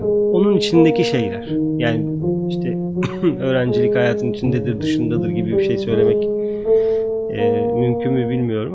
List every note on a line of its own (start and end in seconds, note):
0.00 0.73 G#3
0.73 1.46 A#3
1.46 2.20 D#3
2.22 2.94 F3
2.94 3.67 F#3
3.67 4.41 G#3
4.43 4.79 C#3
4.79 5.13 D#3
5.13 5.51 F3
5.51 5.88 G3
5.90 6.64 G#3
6.64 7.37 A3
7.37 8.48 A#3